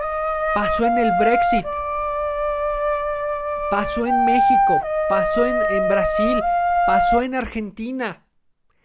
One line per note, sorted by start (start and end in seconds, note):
0.00 0.80 D#5
0.81 1.61 F5
1.63 4.03 D5
4.04 4.82 G5
4.82 6.41 D#5
6.41 7.21 F5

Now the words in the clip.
Pasó en el Brexit. Pasó en México pasó en, Brasil, pasó en Argentina.